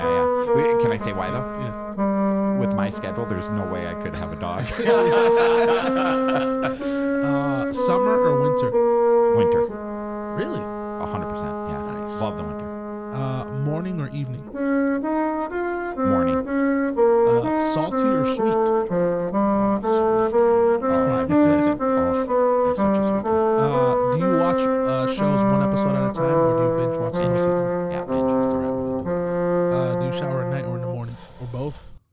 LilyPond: \new Staff \with { instrumentName = "bassoon" } { \time 4/4 \tempo 4 = 62 b8 ais8 gis4 g4 gis4~ | gis4 ais4 c'4 cis'4 | b4 ais4 gis2~ | gis2. cis'8 dis'8 |
f'8 c'8 cis'8 ais8 dis'8 c'8 a8 f8 | g8 a8 ais8 c'8 d'8 c'8 b8 g8 | a8 b8 c'4 g4 e4 | f4 c4 f2 | }